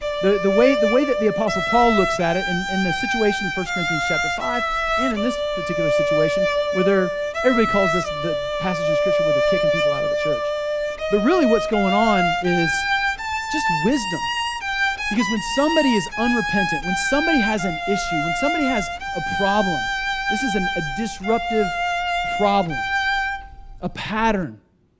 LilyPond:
\new Staff \with { instrumentName = "violin" } { \time 4/4 \tempo 4 = 82 d''2 e''4 g''4~ | g''4 f''4 e''4 d''4~ | d''2 e''4 d''4~ | d''2. dis''4 |
f''4 g''4 a''4 ais''4 | g''8 gis''16 b''16 ais''4 gis''4 g''4 | f''2 g''2~ | g''4 f''2 g''4 | }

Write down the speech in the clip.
the, the, way, the way that the Apostle Paul looks at it in, in the situation in 1 Corinthians chapter 5, and in this particular situation, where they're, everybody calls this the passage in Scripture where they're kicking people out of the church. But really, what's going on is just wisdom. Because when somebody is unrepentant, when somebody has an issue, when somebody has a problem, this is an, a disruptive problem, a pattern